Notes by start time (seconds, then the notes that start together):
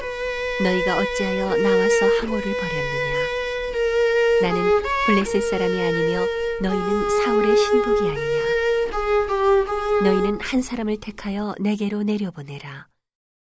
0.00 B4
1.49 A#4
2.27 B4
3.73 A#4
4.48 G#4
4.84 C#5
5.25 A#4
6.68 G#4
8.15 A#4
8.92 G#4
9.28 G4
9.66 G#4